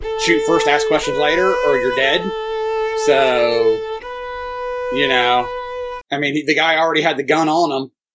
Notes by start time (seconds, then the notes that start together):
0.03 A4
1.01 B4
2.00 A4
4.01 B4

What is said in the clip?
shoot first, ask questions later, or you're dead. So, you know, I mean, he, the guy already had the gun on him,